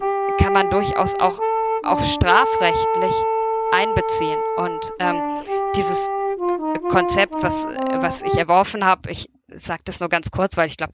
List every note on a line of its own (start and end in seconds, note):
0.00 1.34 G4
1.37 1.81 A4
1.81 2.25 D4
2.25 4.98 A4
4.98 5.43 D4
5.45 6.36 G4
6.36 6.58 F4
6.58 6.79 D#4
6.79 7.25 F4
7.27 7.72 D#4
7.72 8.17 C4
8.19 8.42 G4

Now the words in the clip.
kann man durchaus auch, auch strafrechtlich einbeziehen. Und ähm, dieses Konzept, was, was ich erworfen habe, ich sage das nur ganz kurz, weil ich glaube,